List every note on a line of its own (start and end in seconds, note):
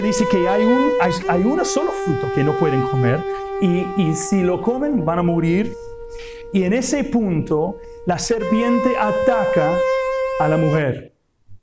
0.00 1.20 B4
1.22 4.81 G4
4.81 8.40 A#4
8.40 10.80 C5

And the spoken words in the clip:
dice que hay un, hay, solo fruto que no pueden comer y, si lo comen van a morir. Y en ese punto la serpiente ataca a la mujer.